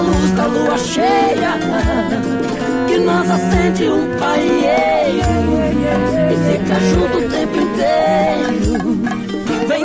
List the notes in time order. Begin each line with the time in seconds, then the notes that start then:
0.00 F#3
0.45 B3
0.86 E4
1.32 D#4
1.70 E4
2.13 A#3
2.58 B3
2.97 F#3
3.82 B3
4.90 A#3
5.72 B3
6.16 E3
6.60 F#3
7.00 B3
7.22 A#3
7.40 G#3
7.83 A#3
8.06 F#3
8.23 B3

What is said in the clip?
luz da lua cheia Que nós acende um paieiro E fica junto o tempo inteiro. Vem